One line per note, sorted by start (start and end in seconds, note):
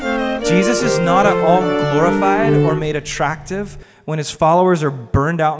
0.00 0.38 A3
0.00 0.40 C4
0.00 0.41 C5
0.00 0.17 F5
0.17 0.37 D#5
0.38 0.78 A#3
0.38 0.60 D4
0.38 1.21 A#4
0.38 0.81 D5
0.60 0.80 F4
0.80 1.22 D#3
0.80 1.00 G4
0.80 1.60 C5
1.01 1.21 C4
1.21 1.58 F3
1.21 1.42 F4
1.21 2.20 A4
1.44 1.59 D#4
1.58 1.98 F#3
1.58 2.80 D4
1.58 2.00 D5
2.01 2.41 G3
2.01 2.41 A#4
2.20 2.60 G4
2.42 2.82 D3
2.42 2.83 A4
2.60 2.80 F#4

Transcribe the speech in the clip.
Jesus is not at all glorified or made attractive when his followers are burned out